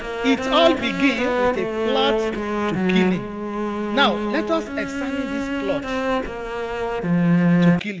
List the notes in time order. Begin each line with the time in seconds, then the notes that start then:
0.00 A#3
0.37 C4
0.80 C#4
1.17 B3
1.54 A3
2.35 G#3
2.74 F#3
3.12 G#3
4.66 C#4
5.83 C4
6.26 A#3
7.02 F3